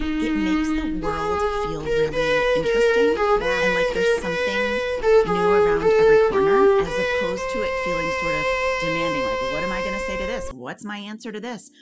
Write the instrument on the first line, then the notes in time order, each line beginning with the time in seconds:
viola
0.00 D#4
1.02 G#4
1.85 A#4
2.12 B4
2.63 A#4
3.16 G#4
3.40 B4
3.94 A#4
4.22 B4
5.02 A4
5.25 G#4
5.81 A4
6.32 G4
6.85 B4
7.37 C5